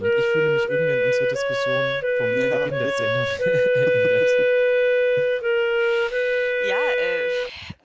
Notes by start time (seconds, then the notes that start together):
0.00 A#4
0.68 B4
1.35 C#5
2.02 B4
2.71 C#5
3.39 B4
5.41 A#4
6.10 B4